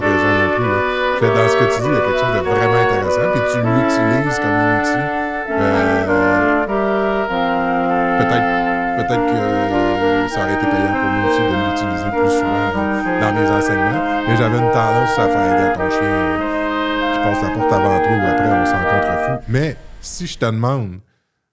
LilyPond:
<<
  \new Staff \with { instrumentName = "flute" } { \time 4/4 \tempo 4 = 99 d''2 e''4 d''8 e''8 | fis''4 d''4 e''4 fis''4~ | fis''4 e''4 d''4 e''4 | f''1~ |
f''4 g''2 f''4~ | f''4 g''2 f''8 g''16 gis''16 | g''4 f''4 dis''2 | f''8 g''16 gis''16 g''4 f''4 dis''4 | }
  \new Staff \with { instrumentName = "oboe" } { \time 4/4 a'4 b'4 cis''4 b'4 | cis''4 b'4 a'2~ | a'4. g'8 f'4 ais'4~ | ais'4 a'2 ais'4~ |
ais'2 c''2 | ais'4. gis'8 ais'8 g'8 c''4 | ais'4. gis'8 g'4 c''4~ | c''4 ais'8 gis'4 g'4. | }
  \new Staff \with { instrumentName = "clarinet" } { \time 4/4 fis'2 g'4 fis'4~ | fis'2 e'4 d'4~ | d'4 cis'4 d'4 g'4 | c'2. d'8 dis'8 |
f'8 d'8 dis'2. | d'4 dis'2.~ | dis'4 d'4 dis'2~ | dis'2 d'4 ais4 | }
  \new Staff \with { instrumentName = "bassoon" } { \time 4/4 d'4 b4 ais4 b4 | ais4 b4 cis'4 d'4~ | d'4 a4 ais8 a8 g4 | f2. ais8 c'8 |
d'8 ais8 dis'8 d'8 c'8 ais8 gis4 | ais8 gis8 g8 f8 dis4 gis4 | dis4 ais4 dis4 gis4~ | gis4 ais4 ais,4 dis4 | }
>>